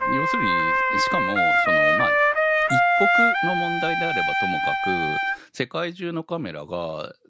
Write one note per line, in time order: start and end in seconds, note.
0.00 1.35 C5
1.35 1.65 F5
1.65 1.99 D#5
1.99 2.33 D5
2.34 2.68 D#5
2.68 3.34 F5
3.34 5.36 G5